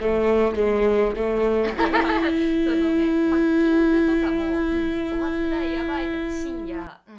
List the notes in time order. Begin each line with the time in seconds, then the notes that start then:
0.00 A3
0.55 G#3
1.16 A3
1.77 E4